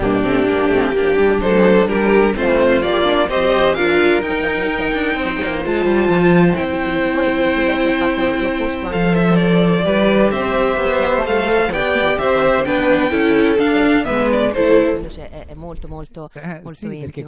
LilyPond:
<<
  \new Staff \with { instrumentName = "violin" } { \time 4/4 \tempo 4 = 128 g'2. c''4 | ais'4 c''4 d''4 dis''4 | f''4 g''2. | a''2 g''2~ |
g''2. f''8 e''8 | d''2 e''2 | f''4 g''4 e''4 g''4~ | g''4 f''4 e''8 d''8 c''4 | }
  \new Staff \with { instrumentName = "violin" } { \time 4/4 d'2 g'4 a'4 | g'4 f'2 c''4 | ais'2. c''4~ | c''1~ |
c''1~ | c''4 b'4 c''2~ | c''4 d''4 c''4 b'4 | a'2 b'4 a'4 | }
  \new Staff \with { instrumentName = "viola" } { \time 4/4 ais8 c'8 d'8 c'8 d'2~ | d'4 c'4 g'8 d'8 g'4 | f'4 dis'2. | f'2 e'2~ |
e'2. a'4~ | a'4 g'2. | a'4 g'2 d'4 | e'4 d'4 b4 e'4 | }
  \new Staff \with { instrumentName = "cello" } { \time 4/4 g8 a8 ais8 a8 ais8 g8 fis4 | g4 a4 ais4 c'4 | d'4 dis'4. d'8 c'8 ais8 | gis8 g8 f4 c'2~ |
c'2. f4~ | f4 g4 c'4 b4 | a4 b4 c'4 b4 | cis'4 d'4 gis4 a4 | }
>>